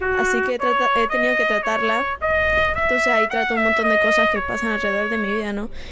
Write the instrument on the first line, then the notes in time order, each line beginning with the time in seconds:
trumpet
0.00 F#4
0.59 C#5
1.09 D#5
1.62 C#5
2.21 D#5
2.74 E5
3.30 F#5
3.56 E5
3.83 D#5
4.35 C#5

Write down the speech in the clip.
así que he, trata- he tenido que tratarla. Entonces ahí trato un montón de cosas que pasan alrededor de mi vida, ¿no?